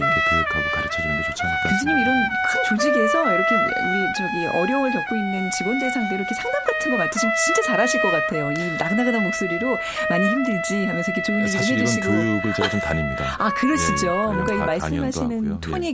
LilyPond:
\new Staff \with { instrumentName = "trumpet" } { \time 4/4 \tempo 4 = 130 e''4 d''4 e''4 fis''4 | g''4 fis''4 d''4 e''4 | fis''4 gis''2 fis''4~ | fis''2~ fis''8 dis''4 e''8~ |
e''8 dis''4. e''2~ | e''4. dis''4 e''4.~ | e''1~ | e''4 cis''2 b'4 | }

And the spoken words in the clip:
이렇게 교육하고 가르쳐 주는 게 좋지 않을까. 교수님 이런 큰 조직에서 이렇게 우리 저기 어려움을 겪고 있는 직원들 상대로 이렇게 상담 같은 거 맡으시면 진짜 잘하실 것 같아요. 이 나긋나긋한 목소리로 많이 힘들지 하면서 이렇게 좋은 얘기 좀 해주시고. 이런 교육을 제가 좀 다닙니다. 아 그러시죠. 예, 예. 뭔가 이 말씀하시는 톤이 예.